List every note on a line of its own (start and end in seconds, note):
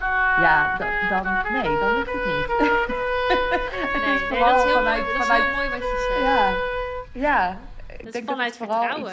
0.00 0.79 F#4
0.79 1.21 G#4
1.24 1.44 F#4
1.44 1.63 G#4
1.63 2.05 A#4
2.07 2.48 B4
2.48 2.88 A#4
2.88 3.70 B4
3.72 4.34 C#5
4.34 4.94 B4
4.94 5.77 C#5
5.80 7.04 B4